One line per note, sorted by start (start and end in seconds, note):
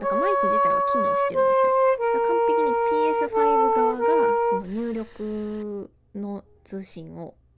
0.00 1.32 C#5
1.32 1.97 C5
1.97 3.29 A#4
3.29 3.95 A4
3.97 4.63 A#4